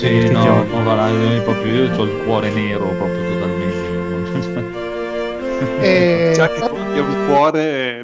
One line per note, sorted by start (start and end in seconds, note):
0.00 0.66 F3
0.00 0.34 F4
0.00 0.34 A4
0.00 0.68 C5
0.34 0.67 D#4
0.34 0.66 G4
0.66 0.99 A#3
0.66 1.00 D4
0.66 1.33 F4
0.66 2.03 D5
0.99 1.33 A3
0.99 1.34 C4
1.35 1.68 G3
1.35 2.68 A#3
1.35 2.70 G4
1.68 2.02 F3
2.03 2.70 D#3
2.03 4.72 C5
2.68 4.71 F3
2.68 4.71 A3
2.68 6.72 F4
4.71 5.39 A#3
4.71 5.40 D5
5.39 6.07 A3
5.39 6.06 C4
5.39 6.05 C5
6.05 7.38 A#3
6.05 6.75 A#3
6.05 6.73 D5
6.72 7.38 G3
6.72 7.38 G4
6.72 7.38 E5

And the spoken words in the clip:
di Sì, questi no, giochi. ma va là, io proprio io ho il cuore nero proprio totalmente. E- Già che tu abbia un cuore